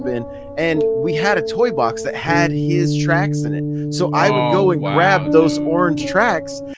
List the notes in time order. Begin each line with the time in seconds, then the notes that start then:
0.00 C#4
0.73 A3
2.27 D3
5.23 D4
5.99 C#4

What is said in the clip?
mm. in, and we had a toy box that had his tracks in it. So I would Oh, go and wow, grab those dude. orange tracks,